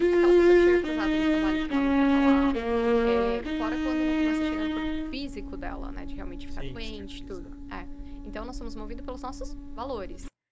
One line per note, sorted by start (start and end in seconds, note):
0.00 0.83 F4
0.83 1.69 D#4
1.69 2.54 C#4
2.54 3.40 A#3
3.45 5.14 D#4
5.14 10.28 C#4